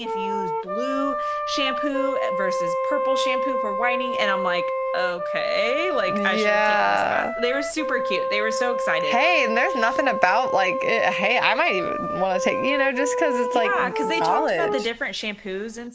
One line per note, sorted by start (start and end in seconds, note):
0.00 0.65 A4
0.65 1.92 D5
1.92 5.14 C5
5.15 7.09 D5
7.09 7.73 E5
7.76 11.63 C5
11.63 12.28 D5
12.28 12.92 C5
12.92 13.87 B4
13.87 14.52 A4
14.55 14.87 G#4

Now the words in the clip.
if you use blue shampoo versus purple shampoo for whitening, and I'm like, okay, like I should have taken this Yeah. class. They were super cute. They were so excited. hey, and there's nothing about like, it, hey, I might even want to take, you know, just because it's like, yeah, because they talked about the different shampoos and